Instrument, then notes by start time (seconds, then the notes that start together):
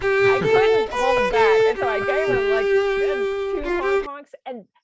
violin
0.01 G4
0.43 A4
0.91 B4
1.31 A4
1.75 G4
3.64 F4
3.81 G4